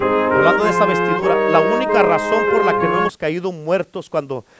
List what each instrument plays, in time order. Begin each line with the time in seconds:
0.00 tuba G#3, trombone C4, horn D#4, trumpet G#4
0.30 tuba G3, trumpet A#4
0.58 tuba F3, trombone F4, horn G#4, trumpet C5
1.21 tuba G3, trombone D#4, horn A#4, trumpet C#5
1.86 tuba G#3, horn G#4, trumpet C5
2.46 tuba G3, trombone F4
2.79 tuba F3, trumpet C#5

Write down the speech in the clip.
Hablando de esa vestidura, la única razón por la que no hemos caído muertos cuando,